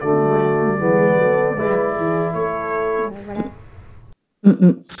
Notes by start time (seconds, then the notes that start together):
0.00 D3 A3 F#4 D5
0.78 E3 B3 G#4
1.18 F#3 A4
1.56 G#3 E4 B4
1.94 E3 G#4
2.33 A3 A4 C#5